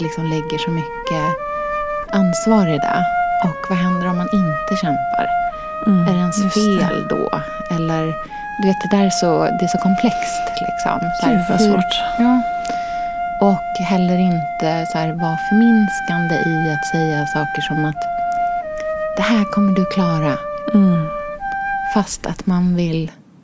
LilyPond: \new Staff \with { instrumentName = "flute" } { \time 4/4 \tempo 4 = 87 ais'4. c''8 d''4 e''4 | f''4 cis''4 dis''4 f''4 | dis''1 | gis''4 f''2.~ |
f''1~ | f''2 g''2~ | g''2 f''4 dis''4 | d''2. g''4 | }